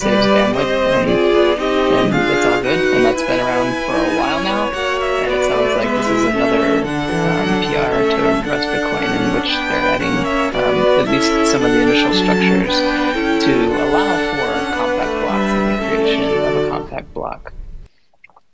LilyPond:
<<
  \new Staff \with { instrumentName = "violin" } { \time 4/4 \tempo 4 = 114 d''4 dis''4 d''4 dis''4 | f''4 fis''4 gis''2~ | gis''4 fis''8 e''8 d''4 e''4~ | e''4 fis''2 e''4 |
fis''2 g''4 fis''8 e''8 | d''4 e''4 fis''8 g''8 a''4 | g''2 fis''2~ | fis''4 e''4. d''4. | }
  \new Staff \with { instrumentName = "violin" } { \time 4/4 b'4 c''4 gis'4 g'4 | f'4 b'2. | cis''2 b'2 | a'1~ |
a'2 b'4 cis''4 | b'4 a'2. | b'4 a'2. | b'2 a'2 | }
  \new Staff \with { instrumentName = "viola" } { \time 4/4 g'2 f'4 dis'4 | gis'4 fis'4 e'2~ | e'4 fis'2 b8 e'8 | cis'4 d'2 cis'4 |
d'2. cis'4 | fis'4 e'4 d'4. cis'8 | d'4 e'4 d'2~ | d'2 cis'4 fis'4 | }
  \new Staff \with { instrumentName = "cello" } { \time 4/4 g4 c'4. b8 c'4 | d'4 dis'4 e'4. dis'8 | cis'8 b8 ais4 b8 a8 gis4 | a4 d8 e8 fis8 d8 a4 |
d'4 cis'4 b4 ais4 | b4 cis'4 d'4 fis4 | b4 cis'4 d'4. cis'8 | b8 a8 g4 a4 d4 | }
>>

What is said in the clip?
saves bandwidth and and it's all good. And that's been around for a while now. And it sounds like this is another um, PR to Rust Bitcoin, in which they're adding um, at least some of the initial structures to allow for compact blocks and the creation of a compact block.